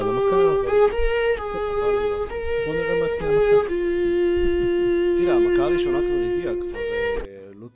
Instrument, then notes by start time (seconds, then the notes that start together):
viola
0.00 G4
0.67 G#4
0.91 A#4
1.37 G#4
2.30 A#4
3.20 G#4
3.68 F4
6.74 A#4